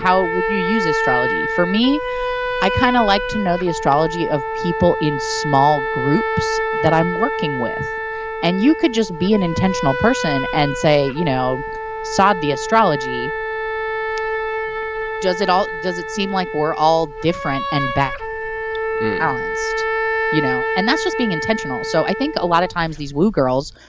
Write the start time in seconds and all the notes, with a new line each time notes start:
0.00 A4
1.81 B4
3.65 A4
9.31 B4
11.14 A4
17.27 C#5
18.19 A4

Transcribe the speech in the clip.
how would you use astrology? For me, I kind of like to know the astrology of people in small groups that I'm working with. And you could just be an intentional person and say, you know, sod the astrology. Does it all does it seem like we're all different and bad? Mm, balanced you know and that's just being intentional. So i think a lot of times these woo girls